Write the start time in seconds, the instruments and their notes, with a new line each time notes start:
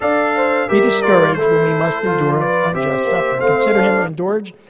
0.00 tuba D4, trombone A4, horn D5, trumpet F5
0.35 horn C5
0.68 tuba G3, trombone G4, horn A#4, trumpet E5
1.02 trombone F4, trumpet D5
1.33 tuba A3, trombone E4, horn A4, trumpet C5
2.04 tuba F3, trombone F4
2.39 horn B4, trumpet D5
2.73 tuba C4, trombone G4, horn C5, trumpet E5
3.04 tuba A#3
3.39 tuba A3, trombone C4, trumpet F5
3.75 trombone D4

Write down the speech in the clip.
be discouraged when we must endure unjust suffering. Consider him who endured